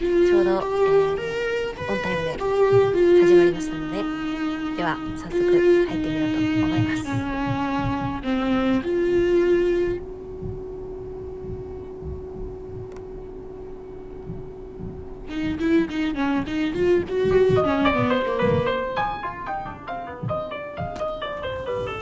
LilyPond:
\new Staff \with { instrumentName = "viola" } { \time 4/4 \tempo 4 = 102 f'4 g'4 ais'4 b'4 | g'4 f'4 dis'2~ | dis'4 f'4 dis'2 | cis'2 c'4 f'4~ |
f'4 fis'2.~ | fis'1~ | fis'2 dis'8 e'8 dis'8 cis'8 | dis'8 f'8 fis'4 cis'8 b8 ais4 | }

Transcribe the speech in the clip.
ちょうど、えーオンタイムで始まりましたので、では早速入ってみようと思います。